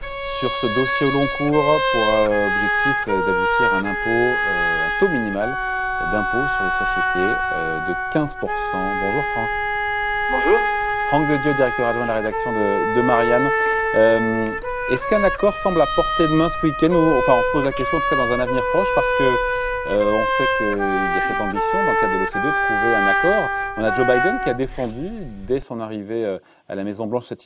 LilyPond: \new Staff \with { instrumentName = "oboe" } { \time 4/4 \tempo 4 = 78 cis''2 c''4 gis'4 | ais'4 gis'2 fis'4~ | fis'2. gis'4~ | gis'1 |
a'2. b'8 cis''8 | dis''2 b'4 cis''4 | b'2 c''4 g'4 | a'4 g'2 fis'4 | }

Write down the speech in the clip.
sur ce dossier au long cours pour euh, objectif d'aboutir à un impôt, un taux minimal d'impôt sur les sociétés de 15%. Bonjour Franck. Bonjour. Franck de Dieu, directeur adjoint de la rédaction de, Marianne. Est-ce qu'un accord semble à portée de main ce week-end Enfin, on se pose la question, en tout cas dans un avenir proche, parce que euh, on sait qu'il y a cette ambition, dans le cadre de l'OCDE, de trouver un accord. On a Joe Biden qui a défendu, dès son arrivée euh, à la Maison-Blanche, cette